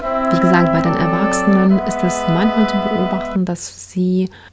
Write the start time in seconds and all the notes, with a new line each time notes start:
0.00 C4 E4 E5
0.83 F#3 A4 D5
1.68 G#3 B3 B4 E5